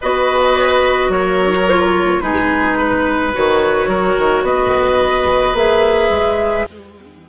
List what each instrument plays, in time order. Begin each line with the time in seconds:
0.01 bassoon B3, clarinet F#4, oboe B4, flute D#5
1.08 bassoon F#3, oboe A#4, flute C#5
1.69 clarinet F4
2.20 bassoon G#3, clarinet D#4, oboe G#4, flute B4
2.78 oboe B4
3.32 bassoon D#3, clarinet F#4, flute C#5
3.87 bassoon F#3, oboe A#4
4.18 bassoon D#3
4.42 bassoon B3, oboe B4, flute D#5
5.53 bassoon A#3, clarinet G#4, flute E5
6.09 bassoon G#3